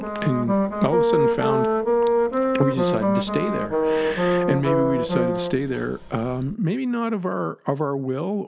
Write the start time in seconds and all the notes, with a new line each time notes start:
0.00 G#3
0.46 G3
0.69 G#3
0.90 A#3
1.38 A3
1.84 A#3
2.31 C4
2.75 F3
3.00 G3
3.26 G#3
3.69 D#3
4.15 F3
4.61 E3
5.08 F3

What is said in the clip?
and all of a sudden found we decided to stay there, and maybe we decided to stay there, um, maybe not of our of our will